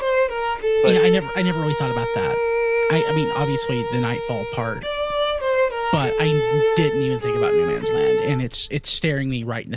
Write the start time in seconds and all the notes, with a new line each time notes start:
0.00 C5
0.28 A#4
0.62 A4
1.21 A#4
4.82 D5
5.40 C5
5.70 A#4
6.02 A4
7.20 G#4
7.81 A4